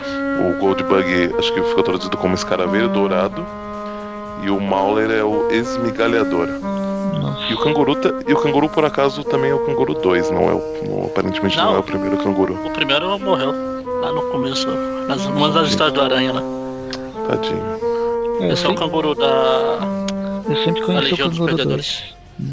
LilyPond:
\new Staff \with { instrumentName = "bassoon" } { \time 4/4 \tempo 4 = 91 cis'4 c'4 ais4 gis4 | g4 gis2 cis4 | ais8 c'8 cis'4 g4 gis8 ais8 | c'8 ais8 gis4 ais4 dis4~ |
dis4 dis'4 d'4 dis'4 | c'4 b4 c'4 g4 | c2 a4 ais4 | f4 ais4 g4 a4 | }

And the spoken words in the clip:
O Goldbug, acho que ficou traduzido como escaravelho dourado. E o Mauler é o esmigalhador. Nossa. E o canguru, tá- e o canguru por acaso também é o canguru 2, não é o. não- aparentemente não. Não. é o primeiro canguru. O primeiro morreu lá no começo, nas, numa das histórias do Aranha lá. Tadinho. É, Esse é o canguru da, eu sempre conheci o Legião dos Canguru 2. Perdedores.